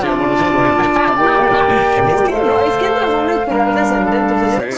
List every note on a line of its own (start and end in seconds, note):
0.00 1.17 D4
0.00 1.15 F4
0.00 2.30 D5
0.00 1.16 A5
1.16 2.30 A#3
1.16 2.32 G4
1.16 2.31 G5
2.30 3.45 A3
2.30 3.46 A4
2.30 3.45 C5
2.30 4.60 F5
3.46 4.60 G3
3.46 4.60 D4
3.46 4.05 A#4
4.05 4.60 A4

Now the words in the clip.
hacíamos nosotros. Esto está muy bueno. Es muy Es que, bueno. no, es que entras a una espiral descendente. O sea, yo de Sí.